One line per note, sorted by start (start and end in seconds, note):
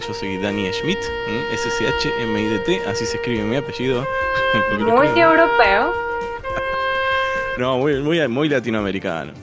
0.00 4.00 A#4
4.01 4.79 C5
4.79 6.39 A#4
6.43 7.59 C5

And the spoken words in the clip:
Yo soy Dani Schmidt, S-C-H-M-I-D-T, así se escribe mi apellido. Muy europeo. No, muy, muy, muy latinoamericano.